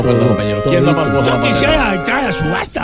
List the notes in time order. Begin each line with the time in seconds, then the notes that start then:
0.00 C4 G4 C5 D#5
0.40 G#3 G#4
0.81 C#4 C#5 F5
2.02 C4
2.21 A#4 G5
2.43 A#3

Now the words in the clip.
oferta, compañero. ¿Quién da más por la barrera? quisiera entrar a subasta,